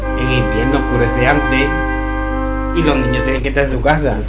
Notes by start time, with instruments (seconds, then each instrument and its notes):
0.00 bassoon C3, clarinet D#4, oboe G4, flute C5
2.27 bassoon C4
2.83 oboe A4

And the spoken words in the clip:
En invierno oscurece antes y los niños tienen que estar en su casa.